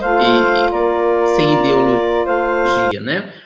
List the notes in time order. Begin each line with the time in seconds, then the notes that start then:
0.00 A3 F4 C5 F5
0.70 A#3 A#4 D5
2.25 A3 C5 F5